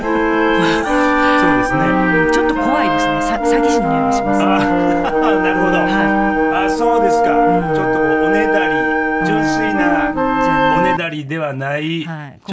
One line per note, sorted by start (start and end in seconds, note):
0.00 0.85 A3
0.00 0.85 E4
0.00 0.84 C5
0.00 0.83 G#5
0.83 1.69 B3
0.83 1.66 D4
0.83 1.68 D5
0.83 2.52 G5
1.66 2.10 C4
1.66 3.35 D#4
1.66 2.53 G4
2.10 2.53 A#3
2.55 3.39 G#3
2.55 3.37 C5
2.55 5.07 F5
3.37 3.82 A#3
3.37 3.79 D4
3.37 10.13 A#4
3.79 4.23 G#3
3.79 4.21 C4
4.23 4.66 G3
4.23 5.08 D4
4.68 5.09 F3
5.07 5.51 D#3
5.07 7.20 D#4
5.07 6.76 G5
5.54 5.94 F3
5.94 6.33 G3
6.33 6.76 D#3
6.76 7.60 A#3
6.76 7.60 F5
7.20 7.62 D4
7.60 9.32 D#3
7.60 10.97 D#4
7.60 10.13 G5
9.32 9.72 D#4
9.72 10.14 D4
10.14 10.97 C4
10.14 10.97 C5
10.14 10.97 A5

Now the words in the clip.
こそうですね、ううんちょっと怖いですね。さ詐欺師の匂いがします。ああ なるほど、はい。あそうですか、うん。ちょっとこうおねだり純粋なおねだりではない、はい、ちょっと。